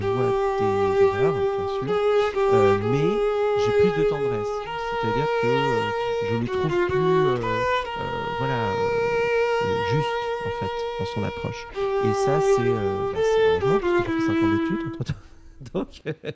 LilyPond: \new Staff \with { instrumentName = "violin" } { \time 4/4 \tempo 4 = 128 g'1 | gis'4 g'4 gis'2~ | gis'2 ais'2~ | ais'4.~ ais'16 fis'8 f'8 fis'4 b'16~ |
b'8. ais'2.~ ais'16~ | ais'1~ | ais'4 g'2. | a'4 g'8 f'8 e'2 | }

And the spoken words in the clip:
vois des erreurs, bien sûr, mais j'ai plus de tendresse. C'est-à-dire que euh, je le trouve plus, euh, euh, voilà, juste en fait dans son approche. Et ça, c'est, bah, c'est heureusement puisque j'ai fait 5 ans d'études entre temps. Donc,